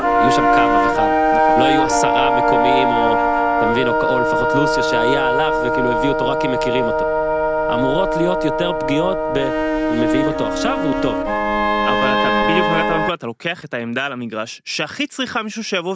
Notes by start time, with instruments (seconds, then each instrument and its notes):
0.00 cello D4, trombone F4, oboe A#4, flute F5
0.93 cello D#4, trombone D#4, flute G5
1.86 cello A#3, trombone D4, flute F5
3.74 cello D#3, trombone D#4, flute G5
9.38 cello D#4
10.33 cello C#4
11.25 cello G#3, oboe C5, flute G#5